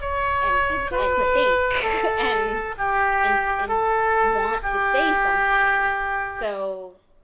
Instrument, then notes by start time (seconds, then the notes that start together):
oboe
0.00 C#5
0.91 B4
1.82 A4
2.77 G4
3.68 A4
4.62 G4